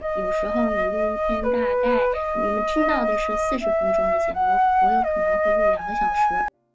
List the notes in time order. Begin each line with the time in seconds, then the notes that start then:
0.00 D#5
1.43 B4
2.13 D#5
3.60 E5
4.33 F#5
5.03 D#5
5.76 G#5